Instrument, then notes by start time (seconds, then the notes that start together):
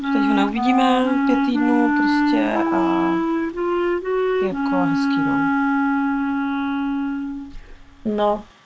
clarinet
0.00 C#4
0.52 B3
1.02 C#4
1.52 D4
2.51 E4
3.53 F4
4.01 F#4
4.50 C#4